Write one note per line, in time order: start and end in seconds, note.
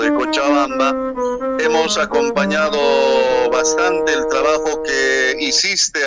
0.00 0.22 D4
0.22 0.43 D#4
0.43 0.67 D4
0.68 1.14 C4
1.14 1.37 B3
1.39 1.62 C4
1.62 1.84 A#3
1.84 2.07 G#3
2.10 2.33 A#3
2.34 2.57 G3
2.57 2.79 G#3
2.79 3.26 A#3
3.28 5.61 D#3